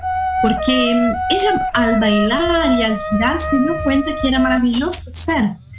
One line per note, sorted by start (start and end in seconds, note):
0.00 0.57 F#5
0.57 0.85 D#5
0.85 1.13 E5
1.13 1.70 F#5
1.73 1.99 E5
1.99 2.28 D#5
2.29 2.86 E5
2.86 4.31 D#5
4.34 4.58 E5